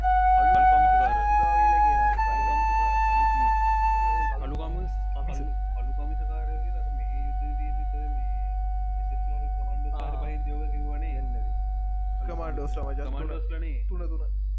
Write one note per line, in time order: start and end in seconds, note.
0.00 1.06 F#5
1.06 2.15 G#5
2.16 4.33 A5
4.33 13.06 F#5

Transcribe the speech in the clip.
කලු කළු කොමිසාර. මුදාවේල කියන කලිකම් කලුකම කලු කමිසකාරගේ දට මේ යුද්ධ ත මේ එසිලරි කමන්ඩ ආ. පහි දෝග කිව්වනේ. එන්නද. කමාන්ඩෝස් මජ කමන්ඩස්ලනේ තුන තුන.